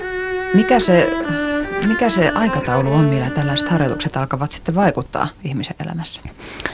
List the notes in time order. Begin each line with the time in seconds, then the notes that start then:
0.00 F#4
0.83 E4
1.24 D4
1.63 G4
1.85 F4
2.03 E4
2.24 D4
2.45 C4
2.65 B3
2.84 A3
3.26 D4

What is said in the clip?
Mikä se mikä se aikataulu on, millä tällaiset harjoitukset alkavat sitten vaikuttaa ihmisen elämässä?